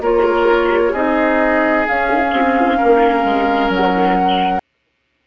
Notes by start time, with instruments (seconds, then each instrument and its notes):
0.00 bassoon A#3, clarinet F4, oboe A#4, flute C#5
0.92 bassoon C4, clarinet D#4, oboe G#4, flute D#5
1.87 clarinet C#4, bassoon C#4, flute F5
2.32 bassoon C4
2.77 bassoon A#3, oboe A#4
3.23 bassoon G#3
3.69 bassoon F#3, flute F#5